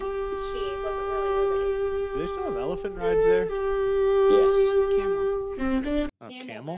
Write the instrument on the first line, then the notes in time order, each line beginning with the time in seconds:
viola
0.00 G4
3.00 A4
3.49 G4
5.57 C4
5.84 D4